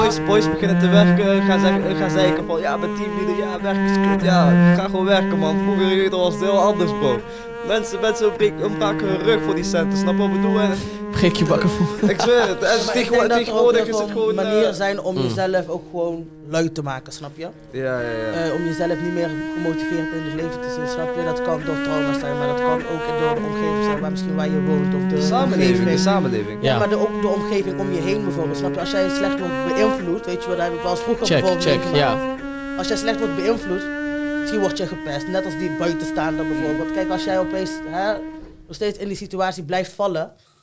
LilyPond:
\new Staff \with { instrumentName = "cello" } { \time 4/4 \tempo 4 = 50 dis8 f8 g8 dis8 gis4 g8 f8 | g4 gis4 ais4 dis4 | g4 gis4 ais4 dis4~ | dis2. dis'4~ |
dis'4 b4 cis'8 b8 ais8 gis8 | fis2 gis4 cis4 | cis'8 c'8 ais4 c'4 cis'4 | d'4 dis'2. | }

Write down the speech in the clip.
Boys, boys beginnen te werken, gaan, zeggen, eh, gaan zeiken van, ja, ben teamleader, ja, werken is kut, ja, ga gewoon werken, man. Vroeger was het heel anders, bro. Mensen, mensen breken- ontbraken hun rug voor die centen, snap je wat ik bedoel? En, breek je wakker voor. ik zweer het, en Maar ik denk tegenwoordig, er is het gewoon... manieren eh, zijn om Mm. jezelf ook gewoon lui te maken, snap je? ja, ja, ja. Eh, om jezelf niet meer gemotiveerd in het leven te zien, snap je? Dat kan door trauma zijn, maar dat kan ook door de omgeving zijn waar misschien waar je woont of de, de samenleving, omgeving. de samenleving. ja, Ja. maar de, ook de omgeving om je heen bijvoorbeeld, snap je? Als jij slecht wordt beïnvloed, weet je wel, dat heb ik wel eens vroeger Check, bijvoorbeeld check, meegemaakt. ja. Als jij slecht wordt beïnvloed, misschien word je gepest, net als die buitenstaander bijvoorbeeld. Mm. Kijk, als jij opeens hè, nog steeds in die situatie blijft vallen